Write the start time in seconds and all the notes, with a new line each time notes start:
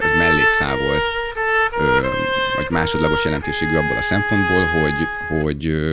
0.00 A4
0.66 A#4
1.35 A4
1.72 A#4
2.02 C5
2.71 A#4
3.41 G#4